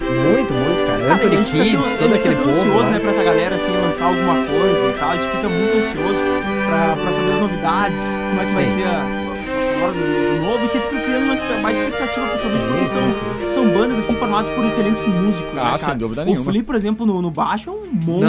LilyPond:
<<
  \new Staff \with { instrumentName = "violin" } { \time 4/4 \tempo 4 = 121 c''4 d''4 e''4 f''4~ | f''4 e''4 c''4 d''4 | e''4 d''4 e''4 fis''4 | g''2 a''4 g''4~ |
g''1 | ais''2 g''4 gis''8 g''8 | f''4 dis''2 d''4 | dis''1 | }
  \new Staff \with { instrumentName = "violin" } { \time 4/4 g'2. a'8 b'8 | c''4 b'4 a'4 g'4~ | g'2. a'4 | g'4 b'4 d''4 b'4~ |
b'2. c''4 | ais'4 d''4 dis''4. c''8 | d''4. c''8 ais'2~ | ais'1 | }
  \new Staff \with { instrumentName = "viola" } { \time 4/4 e'4 d'4 c'2 | a8 d'8 e'2 d'4 | c'4 g4 c'2 | d'4 g'4 fis'4 d'4~ |
d'2. dis'4 | f'4 ais'2 dis'4 | ais'8 gis'8 g'2 f'4 | g'1 | }
  \new Staff \with { instrumentName = "cello" } { \time 4/4 c'4 b4 ais4 a4~ | a4 gis4 a4 b4 | c'4 b4 c'4 a4 | b4 g4 d4 g4~ |
g2. c'4 | d'4 ais4 dis'4 c'8 gis8 | ais4 c'4 g8 gis8 ais4 | dis1 | }
>>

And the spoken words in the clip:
Muito, muito, cara. Cara, a Anthony gente fica tão, Kids, a todo gente aquele fica tão povo ansioso, lá. né, pra essa galera, assim, lançar alguma coisa e tal. A gente fica muito ansioso pra, pra saber as novidades, como é que vai Sim. ser a, a sonora do, do novo. E sempre criando uma baita expectativa, principalmente Sim, porque sim, são, sim. são bandas, assim, formadas por excelentes músicos, Ah, né, sem dúvida o nenhuma. Flea, por exemplo, no, no baixo é um monstro.